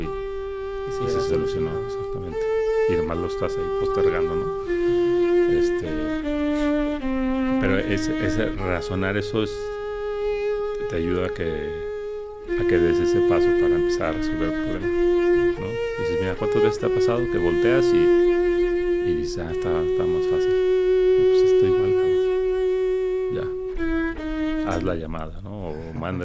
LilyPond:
\new Staff \with { instrumentName = "viola" } { \time 4/4 \tempo 4 = 77 g'2. a'4 | g'2 f'4. dis'8 | d'4 c'4 dis'4 gis'4~ | gis'1 |
f'2 dis'4 f'4 | ais'4 gis'8 fis'8 f'2~ | f'4 fis'2.~ | fis'2~ fis'8 e'8 dis'4 | }